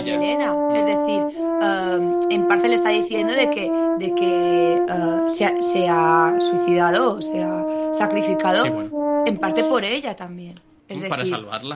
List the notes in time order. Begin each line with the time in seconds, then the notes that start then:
0.00 D4
1.34 E4
1.79 F4
3.11 E4
3.35 D4
3.57 E4
4.01 F4
4.92 E4
5.36 F4
7.15 D#4
8.90 D4
9.36 D#4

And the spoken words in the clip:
Yelena. Mm. Es decir, um, en parte le está diciendo de que, de que uh, se, ha, se ha suicidado o se ha sacrificado Sí, bueno. en parte por ella también. Es Mm, para decir, salvarla.